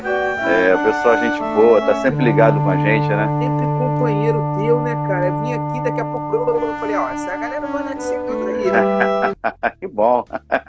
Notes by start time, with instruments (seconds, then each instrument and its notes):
0.00 double bass B3, saxophone F#4, horn D5, clarinet G5
0.37 double bass C#4, saxophone E4, horn E5
0.70 saxophone D4, double bass D4, horn A4, clarinet F#5
1.38 double bass A3, clarinet E5
1.75 saxophone C#4
2.07 double bass D3, saxophone D4, clarinet F#5
6.57 double bass D4
7.62 double bass C#4
7.96 double bass B3, horn B4
8.28 double bass A3
8.64 double bass G3, saxophone G4, clarinet E5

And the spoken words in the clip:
É, o pessoal, gente boa, tá sempre ligado com a gente, né? Sempre companheiro teu, né, cara? Eu vim aqui, daqui a pouco, eu falei, ó, essa é a galera do Alex chegando aí. que bom.